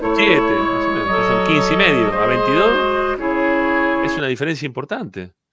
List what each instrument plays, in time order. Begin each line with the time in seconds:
0.00 bassoon A3, clarinet E4, flute C#5, oboe C#5
0.56 bassoon G#3
1.06 bassoon F#3, clarinet A4, flute D#5
2.11 bassoon G#3, clarinet G#4, oboe C5
2.66 clarinet F#4
3.16 bassoon C#3, clarinet E4, oboe G#4, flute C#5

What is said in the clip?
7, más o menos, que son 15 y medio a 22. Es una diferencia importante.